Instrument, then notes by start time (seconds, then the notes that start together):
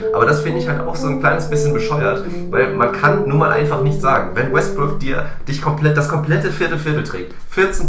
tuba
0.00 A3
0.48 B3
0.97 C4
1.24 B3
1.47 A3
1.98 G3
2.24 F3
2.51 G3
3.01 G#3
3.50 A3
3.74 G3
4.00 F#3
4.47 G3